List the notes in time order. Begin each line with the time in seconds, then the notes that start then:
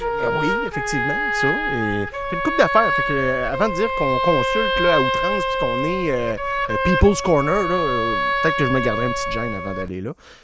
0.00 A#4
0.71 G#4
2.12 C#5
3.52 C5
6.36 C#5
6.68 C5
7.03 C#5